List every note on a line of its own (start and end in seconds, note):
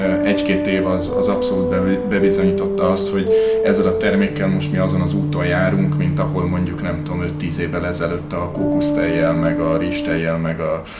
0.00 1.07 D4
1.08 2.15 B3
2.16 3.23 G3
3.23 4.27 A3
4.27 8.56 D3
8.56 10.16 D4